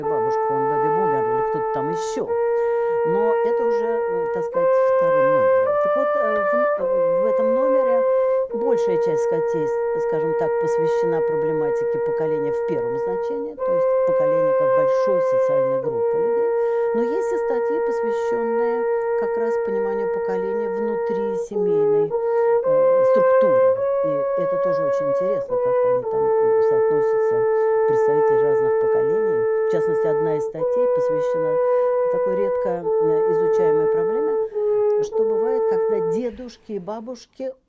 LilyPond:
\new Staff \with { instrumentName = "horn" } { \time 4/4 \tempo 4 = 53 a'2 ais'2 | c''4 d''4 c''4. ais'8~ | ais'1 | c''2 ais'2~ |
ais'2. gis'8 ais'8 | c''4 cis''4. b'8 a'4~ | a'2. b'4~ | b'4 a'4. gis'8 a'4 | }